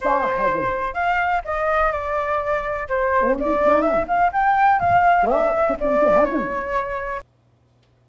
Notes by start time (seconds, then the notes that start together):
0.00 C5
0.93 F5
1.44 D#5
1.92 D5
2.88 C5
3.39 D5
3.81 E5
4.07 F5
4.32 G5
4.79 F5
5.29 E5
5.79 D5
6.25 C#5